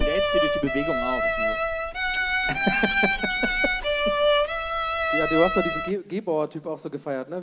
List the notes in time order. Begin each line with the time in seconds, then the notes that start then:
0.00 D5
0.66 E5
1.94 F#5
2.54 G5
3.17 F#5
3.83 D5
4.47 E5